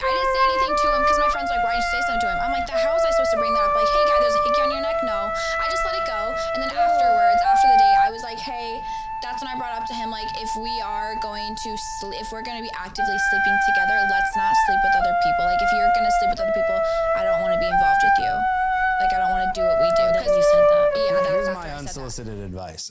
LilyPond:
\new Staff \with { instrumentName = "flute" } { \time 4/4 \tempo 4 = 89 c''4 d''4 f''2 | e''4 d''2 e''4~ | e''2 f''4 g''4 | a''1~ |
a''2.~ a''16 g''8.~ | g''4~ g''16 a''8 g''8 f''4.~ f''16~ | f''16 e''2 g''8. fis''4~ | fis''4 e''4 d''4 cis''4 | }